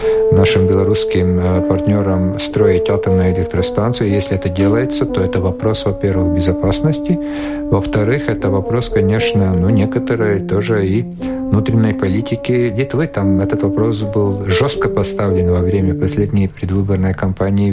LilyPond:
\new Staff \with { instrumentName = "tuba" } { \time 4/4 \tempo 4 = 118 a2. d'4~ | d'4 a4 ais4 b4 | cis'4 d'4 b4 cis'4 | d'1~ |
d'8 c'8 ais8 a8 ais4 c'4 | f2 c'2 | cis'2 d'4. cis'8 | b8 a8 g4 a4 d4 | }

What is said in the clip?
нашим белорусским э, партнерам строить атомную электростанцию. Если это делается, то это вопрос, во-первых, безопасности, во-вторых, это вопрос, конечно, ну, некоторые тоже и внутренней политики Литвы. Там этот вопрос был жестко поставлен во время последней предвыборной кампании